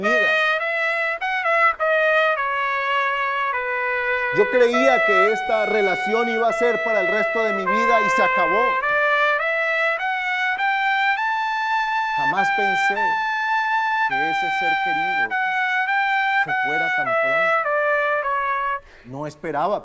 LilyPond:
\new Staff \with { instrumentName = "trumpet" } { \time 4/4 \tempo 4 = 102 dis''4 e''4 fis''8 e''8 dis''4 | cis''2 b'2 | e''4 fis''2 e''4~ | e''4 c''2 d''4 |
e''4 fis''4 g''4 a''4~ | a''4 g''4 a''2 | g''2 fis''4 g''4 | fis''4 e''4 d''4 cis''4 | }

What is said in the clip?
vida. Yo creía que esta relación iba a ser para el resto de mi vida y se acabó. Jamás pensé que ese ser querido se fuera tan pronto. No esperaba